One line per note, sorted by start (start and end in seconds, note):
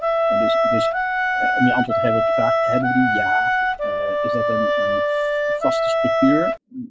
0.00 0.92 E5
0.92 1.86 F#5
1.87 2.81 E5
2.81 3.75 F#5
3.78 5.60 D5
5.60 6.54 E5